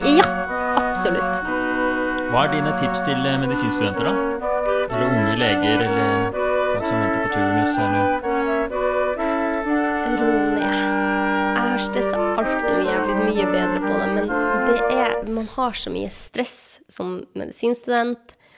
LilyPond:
<<
  \new Staff \with { instrumentName = "flute" } { \time 4/4 \tempo 4 = 126 cis''4 dis''4 cis''4 b'4~ | b'4 cis''2~ cis''16 b'8.~ | b'16 cis''4 d''4 e''4 fis''8.~ | fis''4~ fis''16 d''4 e''4 fis''8.~ |
fis''16 g''4 fis''8 e''8 d''4 e''8.~ | e''16 fis''2 g''4.~ g''16~ | g''4 d''4 dis''8 d''8 c''4 | d''8 c''8 ais'4 c''4 d''4 | }
  \new Staff \with { instrumentName = "oboe" } { \time 4/4 fis'1~ | fis'1~ | fis'4.~ fis'16 b'8 a'4. b'16~ | b'16 cis''4 b'4 a'4.~ a'16~ |
a'16 b'4 cis''4 b'4 a'8.~ | a'2~ a'16 ais'4.~ ais'16~ | ais'4. a'8 g'4 fis'8 g'8 | a'4 g'4 f'2 | }
  \new Staff \with { instrumentName = "clarinet" } { \time 4/4 ais4 b4. ais8 dis'4~ | dis'4 ais2~ ais16 d'8.~ | d'16 cis'4 b8 g'8 fis'8 e'8 d'8.~ | d'16 cis'4 fis'4 e'4 d'8.~ |
d'4~ d'16 cis'4 fis'4 e'8.~ | e'16 d'2.~ d'8.~ | d'4 g'8 f'8 dis'8 d'8 dis'4 | d'4. dis'8 d'8 c'8 ais4 | }
  \new Staff \with { instrumentName = "bassoon" } { \time 4/4 fis4 b4 fis4 b,4~ | b,4 fis2~ fis16 b8.~ | b16 ais4 b4 cis'4 d'8.~ | d'16 ais4 b4 cis'4 d'8.~ |
d'16 b4 ais4 b4 cis'8.~ | cis'16 d'4 d4 g4.~ g16~ | g2 c'8 ais8 a8 g8 | fis4 g4 a4 ais4 | }
>>